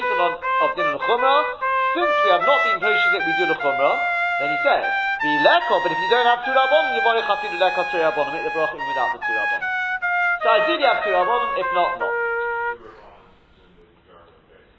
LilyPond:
\new Staff \with { instrumentName = "trumpet" } { \time 4/4 \tempo 4 = 150 b'4 c''4 d''8 c''8 b'4 | c''4 d''4 e''4 f''4 | g''4 f''2. | g''4 a''4 ais''2 |
g''2 gis''2~ | gis''2 ais''4 gis''4 | fis''4 f''4 dis''4 f''8 dis''8 | cis''4 c''4 ais'2 | }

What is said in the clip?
we have not been that we do the chumrah, then he says, the but if you don't have two rabbonim, you make the bracha without the two rabbonim. So ideally you have two rabbonim, if not, not.